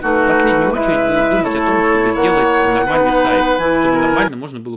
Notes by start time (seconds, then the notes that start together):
0.00 A3 D#4 F#4 B4
0.71 G#3 E4 B4 E5
1.43 A3 A4 C#5
2.13 A#3 C#5 F#5
2.85 B3 D#4 B4
3.57 E3 E4 G#5
3.93 A#4